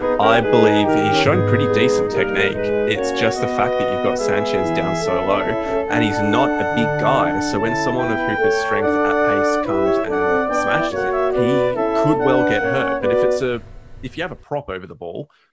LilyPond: <<
  \new Staff \with { instrumentName = "clarinet" } { \time 4/4 \tempo 4 = 143 gis'8 ais'8 b'4 ais'4 gis'4~ | gis'4 ais'4 b'4 cis''4 | dis''2 e''2~ | e''2 fis''2~ |
fis''2 a''4 g''4~ | g''4 fis''2 e''4 | fis''4 g''4 fis''8 e''8 d''4 | e''4 fis''2 d''4 | }
  \new Staff \with { instrumentName = "flute" } { \time 4/4 dis'8 g'8 gis'4 g'4 dis'4~ | dis'2. fis'4~ | fis'2 gis'2 | a'1~ |
a'2. b'4 | cis''4 d''2 b'8 cis''8 | d''2 cis''4 b'4 | a'4. b'8 cis''4 b'4 | }
  \new Staff \with { instrumentName = "horn" } { \time 4/4 b8 cis'8 dis'4. cis'8 b4~ | b4 ais4 gis4 cis'4 | b1 | cis'8 d'8 e'8 cis'8 d'2~ |
d'2 e'2 | a'2. g'4 | a'4 d'8 e'8 fis'2 | e'4 d'4 cis'4 fis'4 | }
  \new Staff \with { instrumentName = "tuba" } { \time 4/4 b8 ais8 gis4 dis4 gis,4 | gis4 g4 gis4 ais4 | b2 gis4 e4 | a8 b8 cis'8 a8 d'2 |
d4 d'4 cis'4 b4 | a4 d'2 e'4 | d'8 c'8 b4 ais4 b4 | cis'4 d'4 ais4 b4 | }
>>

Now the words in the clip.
I believe he's shown pretty decent technique. It's just the fact that you've got Sanchez down so low and he's not a big guy. So when someone of Hooper's strength at pace comes and smashes it, he could well get hurt. But if it's a if you have a prop over the ball,